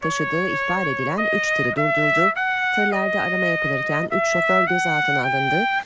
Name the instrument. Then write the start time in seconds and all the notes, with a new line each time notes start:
trumpet
0.01 C#5
1.17 D#5
1.76 E5
2.35 F#5
2.92 D#5
4.10 E5
4.67 F#5
5.24 G5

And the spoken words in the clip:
taşıdığı ihbar edilen 3 tırı durdurdu. Tırlarda arama yapılırken 3 şoför gözaltına alındı.